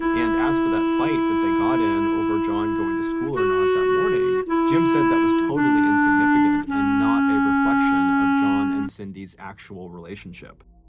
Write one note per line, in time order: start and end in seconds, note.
0.00 3.32 E4
3.33 4.44 F#4
4.46 5.52 E4
5.52 6.63 D4
6.66 8.88 C#4